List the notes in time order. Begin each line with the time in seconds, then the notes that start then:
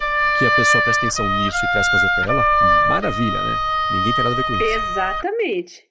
0.00 D5
1.15 D#5
1.52 F5
2.27 D5
3.01 D#5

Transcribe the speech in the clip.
que a pessoa presta atenção nisso e traz prazer para ela, maravilha, né? Ninguém tem nada a ver com isso. Exatamente.